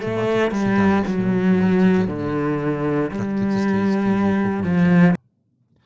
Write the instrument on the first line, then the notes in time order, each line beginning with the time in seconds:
cello
0.00 A3
0.51 G3
1.06 F#3
2.07 D3
3.11 G3
4.63 F3